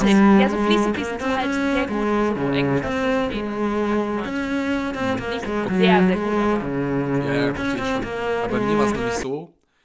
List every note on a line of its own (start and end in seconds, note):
0.00 0.47 G3
0.47 0.94 G#3
0.96 1.20 A#3
1.20 1.40 C4
1.40 1.88 C#4
1.88 2.35 G#3
2.35 2.82 C#3
2.82 3.29 C4
3.32 4.24 G#3
4.24 4.94 C#4
4.94 5.18 C4
5.18 5.42 A#3
5.45 5.68 G#3
5.69 6.13 F#3
6.13 6.60 G#3
6.61 7.55 C#3
7.56 7.78 C#4
7.78 8.02 C4
8.03 8.49 A#3
8.49 8.95 G#3
8.95 9.18 A#3